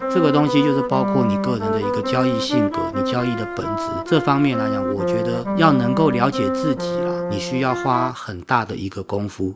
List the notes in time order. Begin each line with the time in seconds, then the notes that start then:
0.00 C4
0.44 B3
0.89 G3
1.59 A3
1.80 B3
2.02 C4
2.48 D4
2.70 E4
2.93 C4
3.17 F4
3.61 E4
4.05 F4
4.51 C4
4.97 F3
5.44 G3
6.31 C4
6.76 F3
7.67 F4
7.91 E4